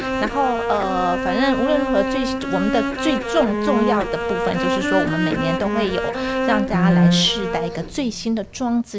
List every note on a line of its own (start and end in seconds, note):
0.00 0.27 C4
0.27 0.81 A#3
0.82 2.41 C4
2.41 2.95 C#4
2.95 3.21 C4
3.21 3.47 A#3
3.47 4.01 G#3
4.02 4.54 A#3
4.54 4.81 C4
4.81 5.08 D4
5.08 5.34 D#4
5.35 5.62 C4
5.62 5.88 G#3
5.88 6.14 A#3
6.14 6.67 C4
6.72 7.24 F3
7.24 7.78 A#3